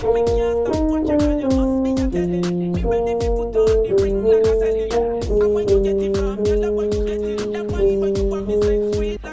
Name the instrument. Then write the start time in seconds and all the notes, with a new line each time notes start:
tuba
0.02 A#3
0.69 D#4
1.07 D4
1.41 C4
2.12 F3
2.84 A#3
3.53 A3
3.89 G3
4.22 A3
4.91 A#3
5.28 G#3
5.65 G3
6.35 G#3
7.77 G3
8.45 G#3